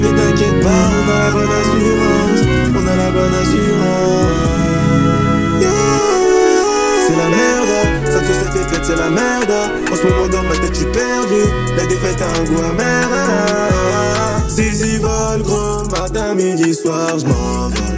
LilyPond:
<<
  \new Staff \with { instrumentName = "oboe" } { \time 4/4 \tempo 4 = 133 cis''4. dis''8 f''4 dis''4 | cis''4 fis''4 e''2~ | e''4 dis''4 e''2~ | e''4.~ e''16 fis''4 gis''4 a''16~ |
a''8. gis''4 fis''4 f''4~ f''16~ | f''8. fis''4 dis''4 cis''4 dis''16~ | dis''1 | cis''2 dis''2 | }
  \new Staff \with { instrumentName = "viola" } { \time 4/4 gis'4 ais'8 c''8 cis''4 c''4 | cis''4 ais'8 c''8 cis''2~ | cis''4 b'2.~ | b'8. cis''8 b'8 a'4 b'4 cis''16~ |
cis''8. b'4 a'8 b'8 cis''4~ cis''16~ | cis''4.~ cis''16 b'4 cis''4 b'16~ | b'1~ | b'4 ais'4 b'2 | }
  \new Staff \with { instrumentName = "viola" } { \time 4/4 f'4 fis'4 gis'4. fis'8 | f'4 fis'4 gis'2 | fis'4.~ fis'16 gis'2~ gis'16~ | gis'8. a'8 g'8 fis'8 e'8 d'4 e'16~ |
e'8. d'8 e'8 fis'4 gis'4~ gis'16~ | gis'8. fis'2.~ fis'16~ | fis'2. gis'4~ | gis'4 fis'2. | }
  \new Staff \with { instrumentName = "cello" } { \time 4/4 cis'4 fis4 cis4 gis4 | cis4 dis'4 cis'2 | ais4 b4 e2~ | e8. a4 d'8 cis'8 b4 a16~ |
a8. b8 cis'8 d'4 cis'4~ cis'16~ | cis'8. ais4 b4 ais4 b16~ | b2~ b8 ais8 gis8 fis8 | e4 fis4 b,2 | }
>>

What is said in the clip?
Mais t'inquiète pas, on a la bonne assurance. On a la bonne assurance. C'est la merde, ça me se s'est fait c'est la merde. En ce moment dans ma tête, je suis perdu. La défaite a un goût amer. Zizi vol gros, matin, midi, soir, je m'envole.